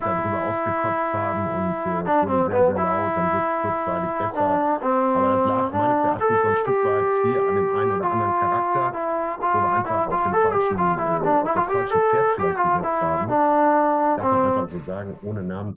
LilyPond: \new Staff \with { instrumentName = "trombone" } { \time 4/4 \tempo 4 = 131 e'1~ | e'8 d'8 c'8 b8 e'2~ | e'4. d'4 c'4.~ | c'8 d'4 a'4 g'4.~ |
g'4. f'2 e'8~ | e'8 f'4 e'8 f'8 a'8 g'8 f'8 | e'8 d'8 e'16 f'16 g'8 a'4 g'8 f'8 | e'4 d'2 c'4 | }